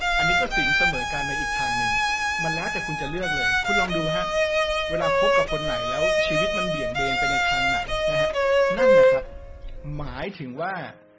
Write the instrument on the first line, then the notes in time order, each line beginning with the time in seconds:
violin
0.00 F5
0.50 G5
0.93 G#5
3.22 F#5
3.64 F5
3.89 D#5
5.01 C#5
5.47 D#5
6.94 F5
7.87 D#5
8.33 C#5
8.76 C5